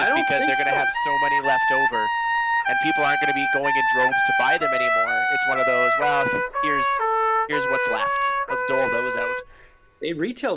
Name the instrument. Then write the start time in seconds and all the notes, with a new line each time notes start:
trumpet
0.00 G5
0.94 A#5
1.43 A5
1.92 A#5
2.64 G5
3.62 A5
4.11 G5
4.60 E5
5.07 F#5
5.55 E5
6.00 B4
6.53 C#5
6.99 A4
7.51 B4
7.98 C#5
8.48 B4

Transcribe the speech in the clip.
just don't because think they're gonna so. have so many left over, and people aren't gonna be going in droves to buy them anymore. It's one of those. Well, here's here's what's left. Let's dole those out. They retail